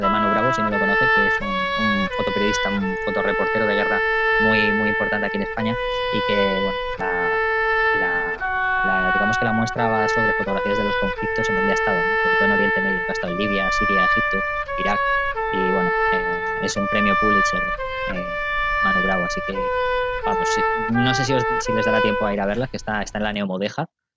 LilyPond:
\new Staff \with { instrumentName = "oboe" } { \time 4/4 \tempo 4 = 86 e'4 a'4 cis''4 b'4 | a'1 | b'2 a'2 | fis'2 a'4 b'4 |
a'2. d''4~ | d''4 cis''4 a'2 | d''4. c''8 d''2 | b'4 a'4 g'8 a'8 b'4 | }